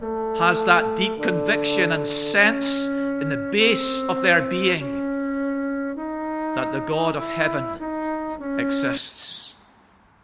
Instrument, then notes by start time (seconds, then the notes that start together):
bassoon
0.00 A3
1.17 D3
2.36 C#4
3.57 C4
4.77 C#4
5.96 D#4
7.17 E4
7.79 D#4
8.39 C#4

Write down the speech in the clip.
has that deep conviction and sense in the base of their being that the God of heaven exists.